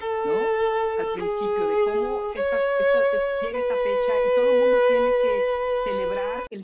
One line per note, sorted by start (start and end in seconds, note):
0.00 1.18 A4
1.19 2.35 G#4
2.35 3.53 C#5
3.53 6.47 B4